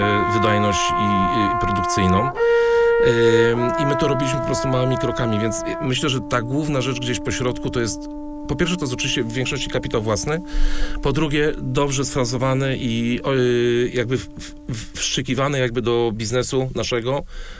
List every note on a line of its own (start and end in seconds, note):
0.00 2.34 F4
2.36 3.53 A#4
3.56 5.90 E4
5.90 15.29 D4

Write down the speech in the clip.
wydajność i, i produkcyjną. I my to robiliśmy po prostu małymi krokami, więc myślę, że ta główna rzecz gdzieś po środku to jest po pierwsze, to jest oczywiście w większości kapitał własny. Po drugie, dobrze sfrazowany i y, jakby w, w, wszczykiwany jakby do biznesu naszego